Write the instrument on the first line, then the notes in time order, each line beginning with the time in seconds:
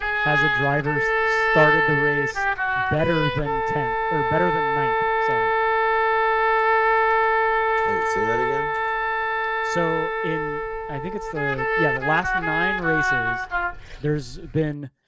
oboe
0.00 G#4
0.85 A4
2.34 G4
2.56 F#4
2.97 B4
3.44 A4
11.35 G#4
11.56 A4
12.00 G#4
12.22 F#4
12.41 G#4
12.82 F#4
13.50 F4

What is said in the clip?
has a driver started the race better than 10th or better than 9th. Sorry. Wait, say that again. So in I think it's the yeah, the last 9 races there's been